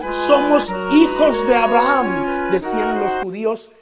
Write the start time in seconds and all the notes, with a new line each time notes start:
0.00 G#3 F4 B4 G#5
0.66 F#3 F#4 A#4 A#5
0.98 G#3 B4
1.29 A#3 C#5
1.64 B3
1.94 C#4 F4 G#5
2.27 B4
2.60 D#4 F#4 A#4 F#5
2.94 C5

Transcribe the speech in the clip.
somos hijos de Abraham, decían los judíos